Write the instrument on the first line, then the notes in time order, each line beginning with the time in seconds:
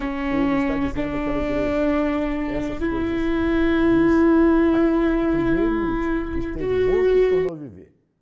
viola
0.00 C#4
0.96 D4
2.80 E4
6.59 F#4